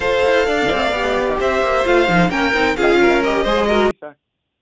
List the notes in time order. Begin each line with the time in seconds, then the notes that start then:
0.00 F4 A4 C5 F5
0.24 E4
0.45 D4 D5
0.71 C4
0.90 B3 G4
1.39 C4 C5 E5
1.61 A#3
1.84 A3 F4 F5
2.08 F3 D#4
2.29 A#3 C#4 A#4 G5
2.53 C4 D#4
2.76 C#4 F4 G#4 F5
3.01 A#4
3.23 G4 D#5
3.43 G#3 G#4 C5
3.68 F#4 A#4